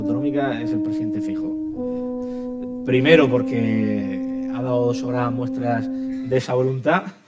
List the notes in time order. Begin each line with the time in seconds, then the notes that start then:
0.00 D4
0.57 D#4
1.75 B3
2.88 C4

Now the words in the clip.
autonómica es el presidente Fijo. Eh, primero porque ha dado sobradas muestras de esa voluntad